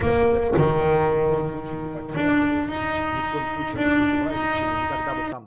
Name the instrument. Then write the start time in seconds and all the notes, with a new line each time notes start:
double bass
0.00 A#3
0.56 D#3
2.15 D4
2.68 D#4
3.76 D4
4.29 D#4